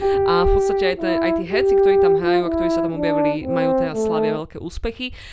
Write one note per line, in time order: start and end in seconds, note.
0.00 0.97 G4
0.97 1.46 E4
1.49 2.22 G4
2.22 2.43 F4
2.43 2.91 E4
2.92 3.40 D4
3.41 3.90 C4
3.90 4.39 A3